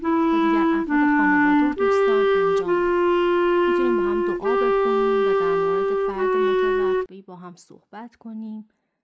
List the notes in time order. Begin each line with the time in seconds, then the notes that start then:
0.00 E4
0.85 D4
1.76 G4
2.64 F4
4.41 G4
6.14 F#4